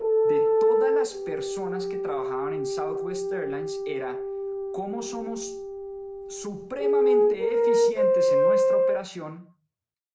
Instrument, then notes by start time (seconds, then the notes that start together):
horn
0.00 A4
1.10 G4
6.79 G#4
7.38 A#4
7.95 C5